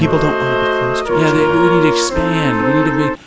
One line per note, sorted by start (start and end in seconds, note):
0.00 1.05 A3
0.00 1.07 F#4
0.00 1.04 C5
0.00 1.07 D#5
1.04 2.08 A#3
1.04 2.11 F4
1.04 2.09 A#4
1.04 2.10 C#5
2.08 3.13 C4
2.08 3.15 D#4
2.08 3.15 A4
2.08 3.15 C5